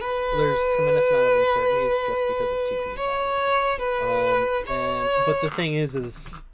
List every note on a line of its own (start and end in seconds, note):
0.00 2.96 B4
2.96 3.79 C#5
3.79 4.63 B4
4.66 5.49 C#5